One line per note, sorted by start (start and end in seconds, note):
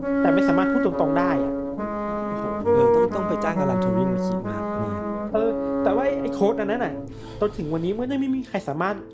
0.00 0.88 C#4
0.89 1.76 C#3
1.76 2.64 G#3
2.64 3.08 A#3
3.09 3.53 G#3
3.54 4.42 F#3
4.42 5.30 G#3
5.30 7.07 C#3